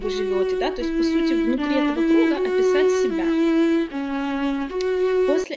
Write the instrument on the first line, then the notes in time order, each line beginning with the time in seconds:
viola
0.01 F#4
0.80 E4
1.57 D4
1.96 E4
2.34 F#4
3.10 E4
3.91 C#4
4.69 F#4